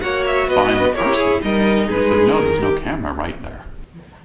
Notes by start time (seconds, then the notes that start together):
0.00 A#3 F#4 C#5 F#5
0.26 E5
0.47 B3 B4 D#5
0.94 E4 G4 A#4 C#5
1.16 G#4
1.40 G3 D#4 A#4 D#5
1.87 G#3 G#4 B4
2.31 D#3 A#4
2.59 G4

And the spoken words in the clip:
find the person, you know? And they said, no, there's no camera right there.